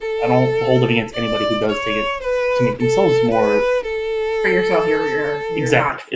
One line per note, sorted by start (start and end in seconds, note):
0.00 1.10 A4
1.13 1.68 D5
1.68 2.20 C#5
2.20 2.75 B4
2.80 3.31 A4
3.31 3.83 B4
3.83 5.89 A4